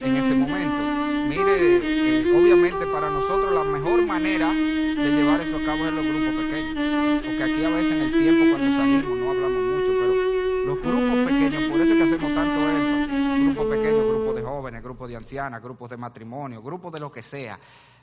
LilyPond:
\new Staff \with { instrumentName = "viola" } { \time 4/4 \tempo 4 = 133 c'4 d'2 g'8 f'8 | dis'4 f'4 g'2~ | g'8 f'8 dis'2 d'4 | dis'2. d'4 |
dis'2 e'4 cis'4 | fis'1 | b4 cis'8 dis'8 e'4 d'4~ | d'4 cis'4 a2 | }